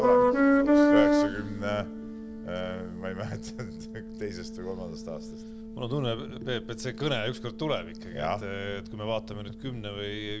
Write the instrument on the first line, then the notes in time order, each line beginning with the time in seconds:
bassoon
0.00 B3
0.32 C#4
0.65 D4
1.28 A3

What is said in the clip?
olemas. üheksakümne, äh, ma ei mäleta, teisest või kolmandast aastast mul on tunne, Peep, et see kõne ükskord tuleb ikkagi, et, et kui me vaatame nüüd kümne või